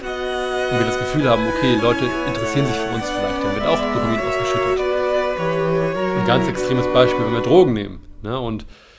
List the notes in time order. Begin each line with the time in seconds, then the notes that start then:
0.00 B3 F#4 D#5 F#5
1.18 E4 B4 G#5
1.52 D#4
1.77 C#4 C#5
2.12 B3
2.36 A3 F#5
2.99 B3 D4 D5
3.26 C#4
3.59 G#3 B3 E5
4.17 A#3 F#4 C#5
4.76 B3 B4 D5
5.36 E3 G4 C#5
5.94 F#3 F#4 A#4
6.26 E4
6.52 B2 D4 F#4 B4